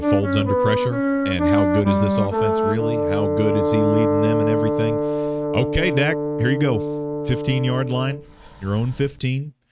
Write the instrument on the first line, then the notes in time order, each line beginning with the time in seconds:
bassoon
0.00 D4
0.21 C#4
0.44 B3
0.89 C#4
1.38 D4
1.83 G3
2.30 A3
2.77 D3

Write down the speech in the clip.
folds under pressure and how good is this offense really? How good is he leading them and everything? Okay, Dak, here you go. 15 yard line, your own 15,